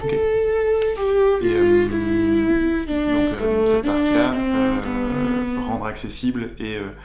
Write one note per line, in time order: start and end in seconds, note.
0.00 0.96 A4
0.96 1.40 G4
1.40 1.89 F4
1.91 2.87 E4
2.87 3.35 D4
3.39 3.83 A3
3.83 4.32 D4
4.32 4.81 C4
4.84 5.81 B3